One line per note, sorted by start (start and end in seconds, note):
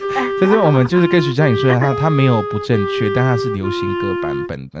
0.00 0.89 G4
0.90 1.34 F4
1.36 1.78 G4
1.78 2.68 G#4
2.69 3.59 G4
3.59 4.49 F4